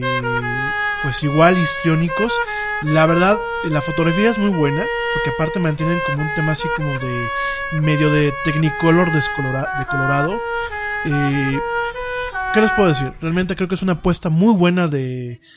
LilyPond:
\new Staff \with { instrumentName = "oboe" } { \time 4/4 \tempo 4 = 146 c''8 ais'8 gis'2 cis''4~ | cis''4 c''8 ais'8 gis'4 cis''8 c''8 | ais'4 c''2 ais'4~ | ais'2 c''4 gis'4 |
ais'8 c''8 cis''2 c''4 | cis''4 gis'2~ gis'8 fis'8 | f'4 ais'4 gis'4 fis'8 gis'8 | ais'4 b'4 fis'2 | }